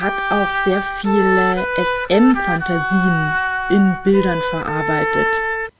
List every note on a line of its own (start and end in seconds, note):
0.00 1.03 G4
1.05 1.56 A4
1.56 2.07 B4
2.09 2.34 A4
2.34 2.59 G4
2.59 4.12 F#4
4.12 4.64 B4
4.66 5.69 A4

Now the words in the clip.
hat auch sehr viele SM-Fantasien in Bildern verarbeitet.